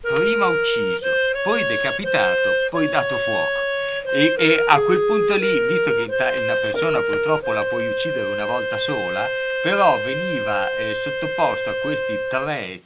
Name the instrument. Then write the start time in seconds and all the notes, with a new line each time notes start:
clarinet
0.03 A#4
1.01 C5
1.34 C#5
2.03 C5
2.73 C#5
4.04 C5
4.37 A#4
4.72 G#4
5.39 A#4
6.08 C5
6.74 A#4
7.42 C5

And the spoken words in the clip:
prima ucciso, poi decapitato, poi dato fuoco. E, e, a quel punto lì, visto che una persona purtroppo la puoi uccidere una volta sola, però veniva eh, sottoposto a questi tre